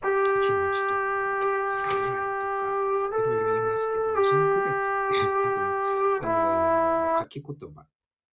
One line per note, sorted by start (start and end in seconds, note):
0.03 3.11 G4
3.11 4.15 A4
4.15 6.22 G4
6.23 7.24 E4